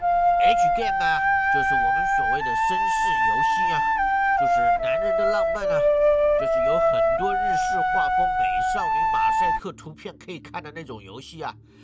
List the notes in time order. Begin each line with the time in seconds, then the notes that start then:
0.00 F5
0.80 G5
2.38 A5
3.97 G5
4.37 F5
4.77 E5
5.60 D5
6.39 E5
7.17 F#5
8.77 A5